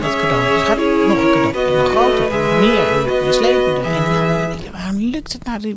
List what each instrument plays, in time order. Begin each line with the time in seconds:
0.00 cello C#4, viola G#4, violin C#5 E5
0.77 viola E4, violin G#4 C#5
1.15 violin A#4
1.52 cello B3, viola F#4, violin B4 D#5
1.94 cello A3
2.30 cello G#3, viola G#4, violin E5
2.69 cello A3
3.05 cello B3, viola F#4, violin D#5
3.83 cello E3, viola G#4, violin E5